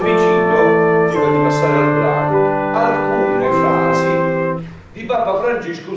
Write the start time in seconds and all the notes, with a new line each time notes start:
0.00 F3 A3 A4 D5
0.56 E3
1.14 D3 D4 C5
2.29 G3 G4 B4
3.43 E3 C4 C5